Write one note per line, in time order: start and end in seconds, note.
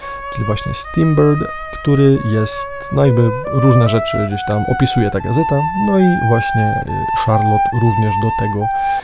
0.00 0.83 C#5
0.83 2.12 D#5
2.13 2.99 C#5
3.02 3.44 B4
3.44 3.86 D5
3.86 4.29 E5
4.29 5.14 F#5
5.18 5.98 A5
5.98 6.84 G5
6.87 7.30 A5
7.30 7.71 G5
7.71 8.56 A5
8.60 9.00 G5